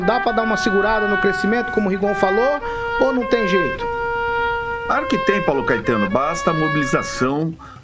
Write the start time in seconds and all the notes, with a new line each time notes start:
0.00 G4
0.27 F#4
2.02 G4
2.60 A#4
3.20 C5
3.78 A#4
4.94 C5
5.52 A#4
5.83 C5
6.09 C#5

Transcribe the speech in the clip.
Dá para dar uma segurada no crescimento, como o Rigon falou, ou não tem jeito? Claro que tem, Paulo Caetano. Basta a mobilização